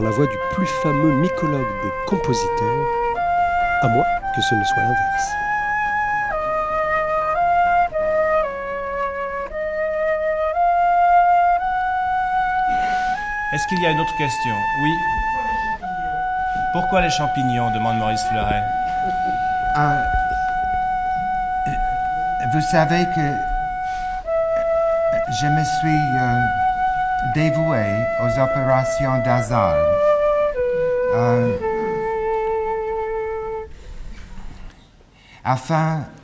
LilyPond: \new Staff \with { instrumentName = "flute" } { \time 4/4 \tempo 4 = 57 c''2 ais'4 f''4 | g''4 gis''4 dis''4 f''8 dis''8 | cis''4 dis''4 f''4 fis''4~ | fis''8 gis''8 a''2 fis''4~ |
fis''1~ | fis''2. e''4 | fis''2 e''2 | d''4 b'4 a'2 | }